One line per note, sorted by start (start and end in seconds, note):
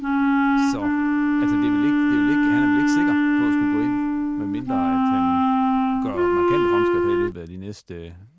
0.00 0.77 C#4
0.78 4.62 D4
4.65 6.14 C4
6.14 7.29 F4